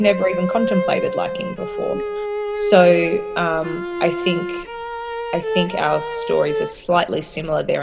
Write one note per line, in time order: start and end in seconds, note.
0.00 1.55 C5
1.55 3.61 G#4
3.61 4.65 F4
4.65 5.42 A#4
5.42 5.68 A4
5.68 6.46 A#4
6.47 6.73 A4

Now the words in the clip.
never even contemplated liking before. So um, i think i think our stories are slightly similar there